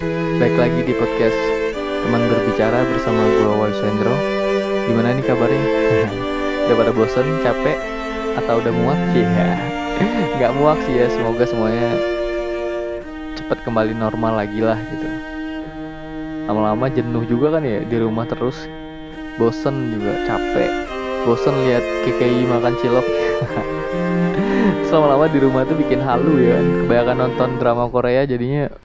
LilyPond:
<<
  \new Staff \with { instrumentName = "violin" } { \time 4/4 \tempo 4 = 69 b'4 c''4 d''4 e''4 | d''2 c''4 d''4 | e''2 f''2~ | f''4 d''2 g''4~ |
g''1~ | g''2. f''4 | dis''2 d''4 c''4 | ais'2 a'4 ais'4 | }
  \new Staff \with { instrumentName = "violin" } { \time 4/4 gis'4 a'4 g'4. a'8 | b'2 a'4 g'4~ | g'4 a'2 ais'4 | c''4 ais'2.~ |
ais'1~ | ais'1 | c''2 ais'8 a'8 g'4~ | g'2 f'2 | }
  \new Staff \with { instrumentName = "viola" } { \time 4/4 e'2 d'4 e'8 fis'8 | g'2 e'4 d'4 | c'2. d'4 | c'8 f'2~ f'8 dis'4~ |
dis'1~ | dis'2. f'4 | g'4 f'2 dis'4 | d'4 dis'8 d'8 c'4 ais4 | }
  \new Staff \with { instrumentName = "cello" } { \time 4/4 e4 a4 b4 c'4 | g2 a4 b4 | c'4 a4 f4 ais4 | a4 ais2 dis'4~ |
dis'2 dis2~ | dis2 dis'4 d'4 | c'8 ais8 a4 ais4 dis8 f8 | g8 dis8 c4 f4 d4 | }
>>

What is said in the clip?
baik lagi di podcast teman berbicara bersama gua Wai Sendro. Gimana nih kabarnya? udah pada bosen, capek, atau udah muak? Iya, nggak muak sih ya. Semoga semuanya cepat kembali normal lagi lah gitu. Lama-lama jenuh juga kan ya di rumah terus, bosen juga, capek, bosen lihat KKI makan cilok. Terus lama-lama di rumah tuh bikin halu ya kan. Kebanyakan nonton drama Korea jadinya